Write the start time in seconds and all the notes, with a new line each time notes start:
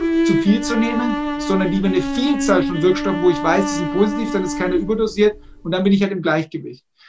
0.00 E4
0.45 D4
1.83 C#4
2.73 D4